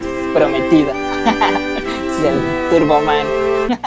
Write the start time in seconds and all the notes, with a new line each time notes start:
0.00 C4 E4 G4 C5
0.92 B3 D4 G5
1.82 C4 E4 E5
2.30 B3
2.76 A3 A4 C5
3.22 G4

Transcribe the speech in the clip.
prometido, del Turboman.